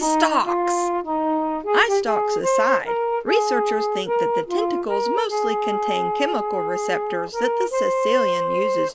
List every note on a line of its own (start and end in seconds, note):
0.00 0.41 D#4
0.42 1.03 F4
1.03 1.63 D#4
1.63 1.84 G#4
1.84 2.03 G4
2.03 2.41 G#4
2.41 2.82 C5
2.84 3.23 A#4
3.23 4.04 G#4
4.04 4.45 A#4
4.45 4.85 F4
4.86 5.27 A#4
5.27 7.29 G#4
7.32 7.70 A#4
7.70 8.92 C5